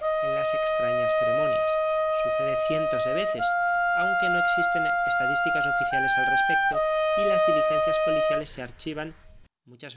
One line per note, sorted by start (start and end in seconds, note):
0.00 3.37 D#5
3.37 5.90 F5
5.90 6.72 G5
6.72 8.41 D#5